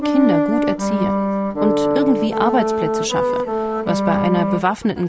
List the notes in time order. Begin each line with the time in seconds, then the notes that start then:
0.00 D4
0.78 G3
1.53 D3
2.29 A3
3.08 B3
3.45 A3
3.84 G3